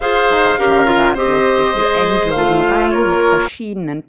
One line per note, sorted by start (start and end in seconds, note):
0.00 0.30 F4
0.00 0.58 G#4
0.00 0.59 C5
0.00 1.16 F5
0.30 0.59 D#4
0.58 1.16 C#4
0.58 0.86 G4
0.58 1.13 A#4
0.86 1.15 F4
1.13 1.74 C4
1.13 1.75 G4
1.13 2.88 C5
1.13 2.30 D#5
1.74 2.32 G#3
1.74 2.34 G#4
2.30 2.93 A3
2.30 3.48 F4
2.30 2.89 F5
2.89 3.48 A#3
2.89 3.48 A#4
2.89 3.48 C#5